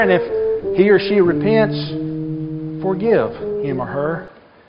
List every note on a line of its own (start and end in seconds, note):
0.00 0.29 A#3
0.29 0.59 A3
0.62 1.23 G3
1.25 1.85 D3
1.85 3.04 D#3
3.04 3.35 A#3
3.40 3.68 G#3
3.68 4.28 F#3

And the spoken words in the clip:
and if he or she repents, forgive him or her.